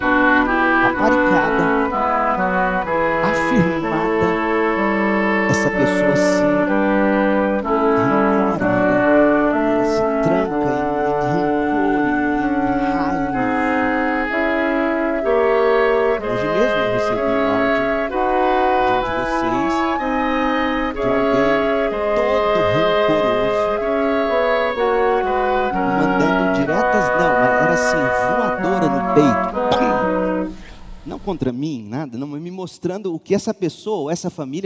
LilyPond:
<<
  \new Staff \with { instrumentName = "flute" } { \time 4/4 \tempo 4 = 63 b'1 | cis''2 d''4 b'4 | a'4 d''4 e''4 fis''4~ | fis''2. e''4~ |
e''4 dis''4 e''4 fis''4 | gis''2 e''4 dis''4~ | dis''4 e''4 fis''4. e''8 | dis''2 cis''4 b'4 | }
  \new Staff \with { instrumentName = "oboe" } { \time 4/4 fis'8 g'8 fis'4 e'8 fis'8 gis'4 | a'2. g'4 | e'4 fis'4 a'2~ | a'2 gis'2 |
cis''4 c''4 cis''4 b'4~ | b'8 cis''8 dis''4 cis''4 c''4~ | c''4 cis''4. b'8 ais'4 | fis'2~ fis'8 e'8 dis'4 | }
  \new Staff \with { instrumentName = "clarinet" } { \time 4/4 d'8 e'8 d'8 cis'8 b4 e'4~ | e'2 d'2 | cis'4 d'4. cis'8 d'4~ | d'2 dis'4 e'4 |
g'4 gis'2 fis'4 | e'4 dis'4 gis'2~ | gis'2 fis'4 cis'4 | b2 ais4 b8 dis'8 | }
  \new Staff \with { instrumentName = "bassoon" } { \time 4/4 b,4 b8 a8 gis8 fis8 e4 | a4 g4 fis4 g4 | a8 g8 fis8 d8 a4 d4~ | d4 cis'4 c'4 cis'4 |
ais4 gis4 cis'4 dis'4 | e'4 c'4 cis'4 gis4~ | gis4 cis'8 b8 ais8 gis8 fis4 | b2 fis4 gis8 fis8 | }
>>